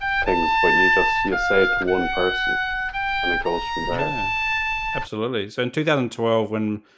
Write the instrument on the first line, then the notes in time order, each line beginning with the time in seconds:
oboe
0.00 G5
0.25 A5
1.31 F5
1.87 F#5
2.92 G5
3.44 A#5
3.98 A5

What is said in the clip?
things but you just you say it to one person and it goes from there yeah absolutely so in 2012 when